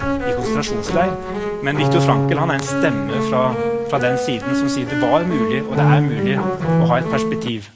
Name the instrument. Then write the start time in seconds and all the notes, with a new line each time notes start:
double bass
0.00 C#4
0.20 B3
0.44 A3
0.65 G#3
0.89 F#3
1.32 G#3
1.77 C#3
2.65 C#4
3.09 A3
3.50 A#3
3.98 B3
4.40 C#4
4.87 D4
5.29 A3
5.74 D3
6.16 G3
6.40 F#3
6.63 E3
7.04 A3